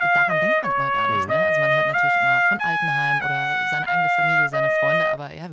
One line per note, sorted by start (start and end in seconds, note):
0.00 0.29 F5
0.29 0.61 D#5
0.62 1.27 C#5
1.28 1.92 D#5
1.93 2.57 F5
2.59 3.21 G#5
3.21 3.85 F#5
3.86 4.50 F5
4.52 5.16 D#5